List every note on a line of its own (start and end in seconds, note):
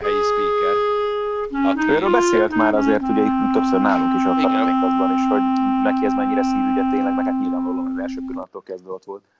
0.01 1.50 G#4
1.50 1.75 C#4
1.75 1.99 D#4
2.02 2.48 F4
2.48 2.72 D#4
2.72 2.97 C#4
2.99 8.43 C4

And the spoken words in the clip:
helyi speaker, aki... Őről beszélt már azért, ugye itt többször nálunk is a Karaténkaszban is, hogy neki ez mennyire szívügye tényleg, meg hát nyilvánvalóan az első pillanattól kezdve ott volt.